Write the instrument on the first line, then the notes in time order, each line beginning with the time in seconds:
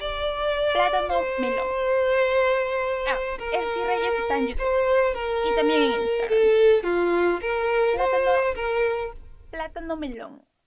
violin
0.00 D5
1.09 C5
3.38 A#4
4.58 C5
5.14 A#4
6.28 A4
6.83 F4
7.41 A#4
7.97 C5
8.55 A#4